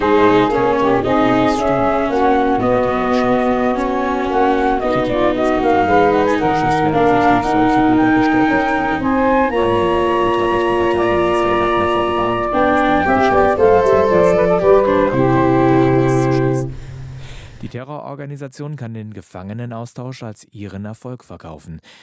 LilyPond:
<<
  \new Staff \with { instrumentName = "flute" } { \time 4/4 \tempo 4 = 115 c''4 cis''4 dis''4 e''4 | fis''4 dis''2~ dis''16 cis''8.~ | cis''16 fis''4 dis''8 d''8 dis''8 f''4 fis''16 | gis''16 fis''4 f''4 fis''4 g''8.~ |
g''4~ g''16 gis''4 ais''4.~ ais''16~ | ais''1 | g''2 f''8 e''8 d''4~ | d''8 c''2.~ c''8 | }
  \new Staff \with { instrumentName = "saxophone" } { \time 4/4 gis'4. g'8 gis'2 | fis'1~ | fis'4.~ fis'16 f'8 fis'4 b'8.~ | b'16 ais'2.~ ais'8.~ |
ais'4~ ais'16 c''4 cis''4.~ cis''16~ | cis''4 d''2.~ | d''4 e''8 d''8 c''4. b'16 a'16 | b'4 g'2. | }
  \new Staff \with { instrumentName = "viola" } { \time 4/4 dis'4 cis'4 dis'4 cis'4~ | cis'4 b2~ b16 cis'8.~ | cis'4~ cis'16 dis'2~ dis'8.~ | dis'4~ dis'16 d'4 dis'4.~ dis'16~ |
dis'2~ dis'16 f'4.~ f'16~ | f'1 | d'4 g'4 a'2 | g'8 d'8 e'2. | }
  \new Staff \with { instrumentName = "tuba" } { \time 4/4 gis4 ais4 c'4 cis'4 | ais4 b2.~ | b16 ais4 b4. ais8 gis8.~ | gis16 dis4 ais4 dis'4.~ dis'16~ |
dis'16 cis'4 c'4 ais4.~ ais16~ | ais1 | b4 c'8 b8 a8 g8 f4 | g4 c2. | }
>>